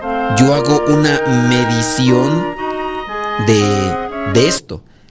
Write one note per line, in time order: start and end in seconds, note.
0.00 0.51 A3
0.00 0.51 C4
0.00 0.51 C5
0.00 0.52 F5
0.52 1.02 A#3
0.52 1.03 F4
0.52 2.56 A#4
0.52 1.02 D5
1.02 1.53 D#3
1.02 2.03 D#4
1.02 2.04 G5
1.53 2.04 D#4
2.03 2.56 D4
2.03 2.54 F4
2.03 3.08 A#5
2.54 3.06 D#4
2.54 3.05 F#4
2.54 4.09 D#5
3.06 3.57 G#3
3.06 4.58 G#4
3.06 3.58 G#5
3.58 4.09 C4
3.58 4.09 F#5
4.09 4.58 C#4
4.09 4.35 C#5
4.09 4.31 E5
4.31 4.58 C5
4.31 4.57 D#5